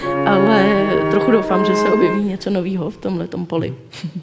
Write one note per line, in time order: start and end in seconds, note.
0.00 0.74 C#3
0.00 0.75 C#4
0.00 0.76 F4
0.00 1.48 C#5
0.74 1.48 D#3
0.74 2.24 D#4
0.74 1.48 G4
1.48 2.23 G#3
1.48 2.22 G#4
1.48 2.25 C5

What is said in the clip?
ale trochu doufám, že se objeví něco nového v tomhle poli.